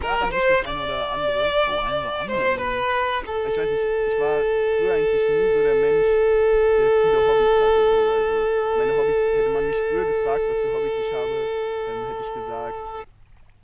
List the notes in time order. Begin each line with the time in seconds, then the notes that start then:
0.01 A#4
0.31 C5
0.65 D5
2.27 C5
2.58 B4
3.26 A4